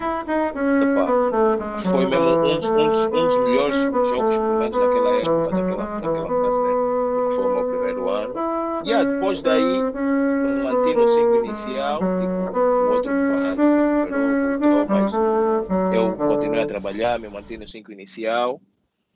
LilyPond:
\new Staff \with { instrumentName = "bassoon" } { \time 4/4 \tempo 4 = 115 e'8 dis'8 cis'4 b8 a8 gis8 fis8 | e4 a4 b4 cis'8 b8 | a4 b4 e8 fis8 gis8 e8 | b1 |
e'4 cis'4 c'4 cis'4~ | cis'8 b8 ais4 gis4 fis4 | b4 cis'4 d'4 cis'4 | d'8 g8 a4 fis4 d4 | }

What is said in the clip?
epa, foi mesmo um, um, um dos melhores jogos, pelo menos daquela época, daquela, daquela fase, né? Porque foi o meu primeiro ano. E yeah, depois daí mantive no 5 inicial, tipo, o outro base recuperou, voltou, mas eu continuei a trabalhar, me mantive no 5 inicial.